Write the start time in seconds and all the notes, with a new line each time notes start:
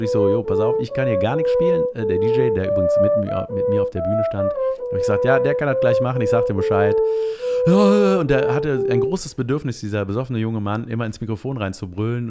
0.00 B4
0.43 A4
0.88 C#5
1.29 B4
1.97 A4
2.62 D5
3.25 E5
3.49 B4
3.95 E5
4.36 D5
4.55 C5
4.78 B4
5.66 C5
6.12 B4
6.54 A4
7.39 B4
8.26 A4
8.74 G4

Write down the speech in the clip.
Ich so, jo, pass auf, ich kann hier gar nichts spielen. Äh, der DJ, der übrigens mit mir, mit mir auf der Bühne stand, habe ich gesagt, ja, der kann das gleich machen. Ich sagte Bescheid. Ja, und der hatte ein großes Bedürfnis, dieser besoffene junge Mann, immer ins Mikrofon reinzubrüllen.